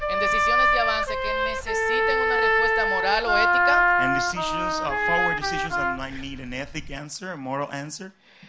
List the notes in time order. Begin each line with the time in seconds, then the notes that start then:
0.00 D5
1.06 C5
1.66 A4
3.25 F4
4.34 D#4
4.89 G#4
5.41 G4
5.70 F4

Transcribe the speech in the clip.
en decisiones de avance que necesiten una respuesta moral o ética And decisions, uh, forward decisions that might need an ethic answer, a moral answer.